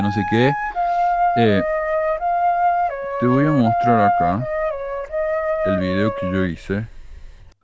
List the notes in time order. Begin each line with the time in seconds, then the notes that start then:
0.00 G#5
0.73 F5
1.46 D#5
2.19 F5
2.89 C#5
3.62 F5
4.38 D#5
4.71 C#5
5.09 D#5
5.78 C#5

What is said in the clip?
no sé qué. Eh, te voy a mostrar acá el video que yo hice.